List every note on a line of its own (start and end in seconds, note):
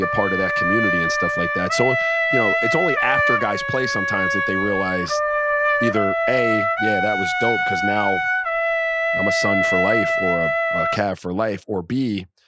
0.00 1.69 D5
1.69 2.95 E5
2.96 3.38 D5
3.38 5.07 C#5
5.08 5.93 D5
5.93 6.76 E5
6.76 8.44 F#5
8.44 10.96 E5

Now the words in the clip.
a part of that community and stuff like that so you know it's only after guys play sometimes that they realize either a yeah that was dope because now I'm a son for life or a, a Cav for life, or B,